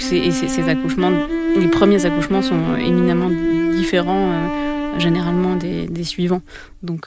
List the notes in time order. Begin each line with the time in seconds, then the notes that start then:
0.00 C4
0.98 D4
1.28 E4
1.96 D4
2.31 C4
2.64 B3
3.27 E4
3.92 D4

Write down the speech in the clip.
ces accouchements, les premiers accouchements sont éminemment différents généralement des, des suivants. Donc,